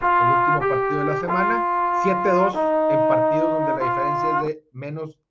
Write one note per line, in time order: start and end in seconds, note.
0.01 0.60 F4
0.60 1.24 G4
1.29 2.54 F4
2.54 3.80 D#4
3.80 4.44 F4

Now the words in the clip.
el último partido de la semana, 7-2 en partidos donde la diferencia es de menos